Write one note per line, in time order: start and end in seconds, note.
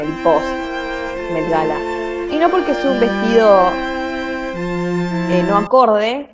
0.00 0.59 C4
0.00 1.16 E4
0.00 2.26 C5
0.00 1.16 G5
0.59 1.16 A#3
1.16 2.29 A3
1.16 3.42 F4
1.16 2.29 A5
2.28 2.85 A#3
2.28 3.41 D5
2.28 4.55 G5
2.87 3.42 G3
3.42 4.53 C4
3.42 4.55 E4
3.42 5.67 C5
4.53 5.66 F3
4.53 5.10 F4
4.53 5.67 A5
5.10 5.67 E4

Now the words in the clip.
el post Met Gala. Y no porque es un vestido eh, no acorde,